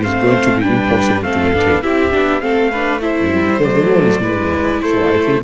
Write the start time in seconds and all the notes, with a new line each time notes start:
0.00 A3 C4 C5 F5
0.60 G3 D4 B4 G5
1.21 A3 C4 A4 F5
1.53 B3 D4
1.82 C4 E4 G4 E5
2.10 B3 D4
2.40 A3 C4 A4 F5
2.71 D4 B4
3.00 E4 C5 E5
3.30 G3
3.62 F#3 A3 D5
4.21 G#3 E4 B4
4.81 A3 A4 C5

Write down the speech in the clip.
is going to be impossible to maintain. I mean, because the world is moving around. So I think